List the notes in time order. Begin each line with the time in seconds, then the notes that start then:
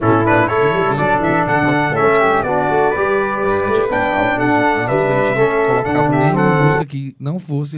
0.00 A2 C#4 E4 A4
0.25 D4 B4
0.47 A3 E4 A4 C#5
0.73 G3
0.97 F#3 D4 D5
1.19 E3 E5
1.47 D3 F#5
1.95 A3 C#4 E5
2.19 G4
2.42 B3 D4 F#4 D5
2.70 A3
2.90 G4 B4
2.96 G3
3.67 A3
3.89 B3 D4 G5
4.17 C#4
4.37 D4 A4 F#5
4.87 G3 B4 E5
5.35 A3 C#4 A4
5.83 D3 D4 F#5
6.11 G4 E5
6.32 C4 A4 F#5
6.58 E3
6.72 F#3